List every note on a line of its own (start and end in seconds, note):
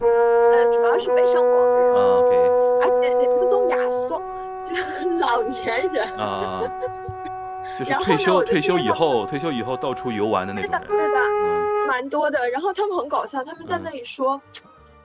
0.00 1.04 A#3
1.04 4.13 B3
4.13 10.85 F#4
10.89 11.92 G#4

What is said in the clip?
呃，主要是北上广的人，啊 OK，而且那种亚索，就是 老年人，啊，就是退休退休以后退休以后到处游玩的那种人，对的，嗯，蛮多的，然后他们很搞笑，他们在那里说。